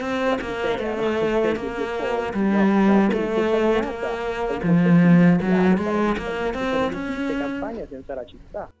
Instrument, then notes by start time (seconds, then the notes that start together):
cello
0.00 C4
0.41 A#3
0.78 A3
1.56 A#3
2.33 G3
3.13 A3
3.83 A#3
4.63 F3
5.41 F#3
5.77 G#3
6.17 A#3
6.53 C4
6.92 C#4